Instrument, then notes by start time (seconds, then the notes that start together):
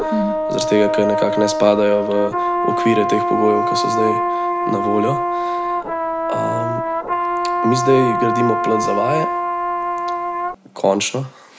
trombone
0.00 D#4
2.32 F4
5.87 E4
7.07 F4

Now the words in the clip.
mm -hmm. zaradi tega, ker nekako ne spadajo v okvire teh pogojev, ki so zdaj na voljo. Um, mi zdaj gradimo plat za vaje, končno,